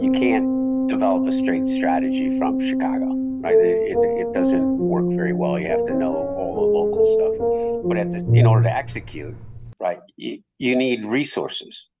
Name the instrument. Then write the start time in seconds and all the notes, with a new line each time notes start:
tuba
0.00 C4
3.47 A3
3.93 A#3
4.34 C4
4.77 F3
5.69 A#3
5.89 C4
6.09 C#4
6.54 G#3
6.94 A3
7.39 A#3
7.83 F3
8.26 A#2